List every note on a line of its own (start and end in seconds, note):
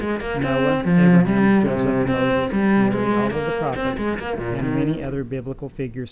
0.00 0.20 G#3
0.20 0.41 A#3
0.42 0.84 C4
0.84 1.25 F3
1.25 1.65 G3
1.65 2.07 C3
2.07 2.49 C4
2.52 2.91 G3
2.91 3.31 G#3
3.31 3.72 A#3
3.75 3.96 C4
3.97 4.18 G#3
4.19 4.38 A#3
4.38 4.59 A#2
4.60 5.02 D#3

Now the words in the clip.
Noah, Abraham, Joseph, Moses, nearly all of the prophets, and many other biblical figures